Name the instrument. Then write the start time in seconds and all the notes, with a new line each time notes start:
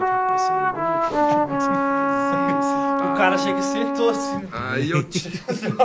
trombone
0.00 F#4
0.74 E4
1.12 D4
1.48 C#4